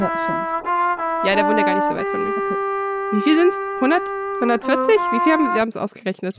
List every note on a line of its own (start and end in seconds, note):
0.00 0.64 E4
0.65 0.97 F4
0.97 1.30 E4
1.33 1.97 D4
1.97 4.60 G4
4.61 4.94 C4
4.95 5.60 F4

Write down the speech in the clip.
Ja, Ja, schon. der wohnt ja gar nicht so weit von mir. Okay. Wie viel sind's? 100? 140? Wie viel haben wir? Wir haben es ausgerechnet.